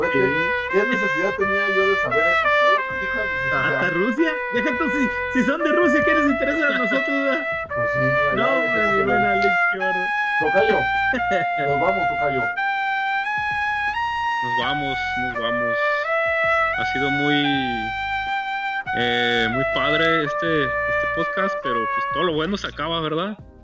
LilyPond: \new Staff \with { instrumentName = "trumpet" } { \time 4/4 \tempo 4 = 86 b'4 c''4 d''4 e''8 d''8 | c''2 b'2 | d''4 e''2 d''4 | e''4 f''4 gis''4 g''4 |
f''2 g''4 gis''4 | ais''4 fis''4 d''4 e''4 | fis''4 g''2 fis''4 | e''4 d''2 cis''4 | }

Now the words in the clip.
ver, ¿qué, Sí. ¿qué necesidad tenía yo de saber eso? Yo no tenía la necesidad. Hasta Rusia. Deja tú, si, si son de Rusia, ¿qué nos interesa a nosotros? verdad? Pues sí, allá No, hombre, mi buen. Alex, qué barro. Tocayo, nos vamos, Tocayo. Nos vamos, nos vamos. Ha sido muy eh, muy padre este, este podcast, pero pues todo lo bueno se acaba, ¿verdad?